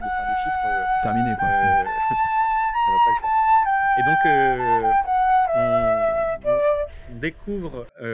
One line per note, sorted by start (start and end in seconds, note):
0.00 1.37 F#5
1.37 1.83 G5
1.84 2.73 A5
2.73 3.19 A#5
3.21 3.65 A5
3.65 4.56 G5
4.58 4.80 A5
4.82 5.04 G5
5.05 5.46 F#5
5.46 6.38 E5
6.43 6.89 D5